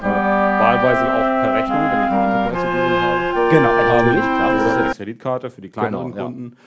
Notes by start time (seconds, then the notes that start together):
0.00 G3 B3 G4 D5
0.84 C4 E5
1.67 G#3 G#4 F5
2.09 G3 A#4
2.49 F3 F4 C5 G#5
3.31 A#3 D5 G5
4.14 C4 E4 C5
4.56 A#4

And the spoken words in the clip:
Äh, wahlweise auch per Rechnung, wenn ich ein Enterprise Agreement habe. Genau, äh, natürlich, Ähm, klar. Oder per Kreditkarte für die kleineren Genau, ja, Kunden.